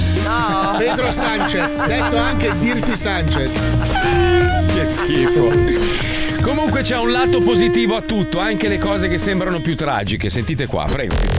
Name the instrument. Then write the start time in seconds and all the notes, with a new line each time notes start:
viola
0.00 D#4
0.99 D4
3.00 D#4
4.01 F4
4.51 D#4
4.97 F4
6.01 D#4
7.02 F4
7.98 D#4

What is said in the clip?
No. Pedro Sanchez, detto anche Dirty Sanchez. Che schifo. Comunque c'è un lato positivo a tutto, anche le cose che sembrano più tragiche. Sentite qua, prego.